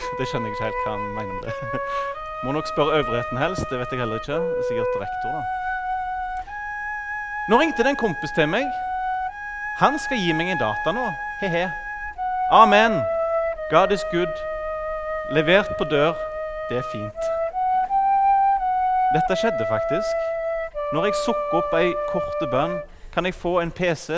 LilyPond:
\new Staff \with { instrumentName = "flute" } { \time 4/4 \tempo 4 = 84 b'2 cis''4 dis''4~ | dis''2 b'4 fis''4~ | fis''4 gis''2. | fis''4 gis''2.~ |
gis''4 fis''4 e''4 dis''4~ | dis''1 | e''8 fis''8 g''4 fis''4 e''4~ | e''4 d''2. | }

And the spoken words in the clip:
det, skjønner jeg ikke helt hva han mener med det. Må nok spørre øvrigheten helst. Det vet jeg heller ikke. Sikkert rektor, da. Nå ringte det en kompis til meg. Han skal gi meg en data nå. He-he. Amen. God is good. Levert på dør. Det er fint. Dette skjedde faktisk. Når jeg sukker opp ei korte bønn, kan jeg få en PC.